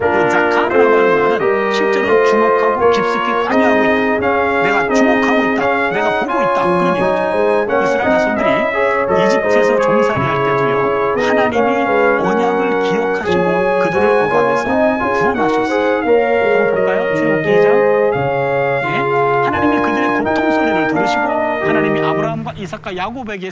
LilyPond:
<<
  \new Staff \with { instrumentName = "trumpet" } { \time 4/4 \tempo 4 = 86 ais'4 c''4 dis''2 | cis''4 dis''4 f''4 dis''4 | f''8 fis''8 gis''2 fis''4 | e''4 dis''4 cis''2 |
dis''8 f''4 fis''4. gis''4~ | gis''2 fis''4 f''4 | dis''2 f''2 | gis''4 g''4 f''8 dis''4. | }
  \new Staff \with { instrumentName = "horn" } { \time 4/4 f'2 ais'4 c''4 | ais'4 gis'2.~ | gis'4 cis''4. c''8 cis''8 dis''8~ | dis''8 cis''4 c''4 gis'4.~ |
gis'8 cis''8 b'8 ais'4. cis''4 | c''8 cis''8 dis''8 gis'8 ais'8 c''8 cis''4~ | cis''4 c''4 cis''4 gis'4 | ais'1 | }
  \new Staff \with { instrumentName = "trombone" } { \time 4/4 d'4 c'4 g'4 f'4~ | f'4 dis'4 cis'4 dis'4 | cis'8 dis'8 f'4 dis'4 cis'8 dis'8 | e'8 gis'8 a'8 dis'8 gis'8 e'4. |
dis'8 cis'2~ cis'8 gis'4 | fis'8 f'8 dis'8 f'8 fis'8 gis'8 ais'4~ | ais'4 gis'2 f'4~ | f'4 dis'4 d'4 g'4 | }
  \new Staff \with { instrumentName = "tuba" } { \time 4/4 ais4 a4 g4 a4 | ais4 c'4 cis'4 c'4 | cis'4. f8 fis8 gis8 ais8 c'8 | cis'4 fis8 gis4 cis4 cis'8 |
b8 ais8 gis8 fis4. f8 fis8 | gis8 ais8 c'8 cis'8 dis'4 ais8 gis8 | fis8 dis8 gis4 cis2 | d'4 dis'4 ais4 dis4 | }
>>